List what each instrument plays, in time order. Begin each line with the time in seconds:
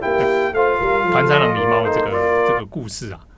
0.00 tuba A#3, trombone E4, horn G4, trumpet G5
0.52 tuba A3, trombone F4, horn C5, trumpet F5
0.78 tuba G3, horn A#4
1.03 tuba F3, horn A4
1.31 trumpet D#5
1.55 tuba A#3, horn A#4, trumpet D5
1.82 trombone D#4, horn A4, trumpet C5
2.09 trombone F4, horn A#4, trumpet D5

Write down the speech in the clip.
诶团三郎狸猫的这个这个故事啊。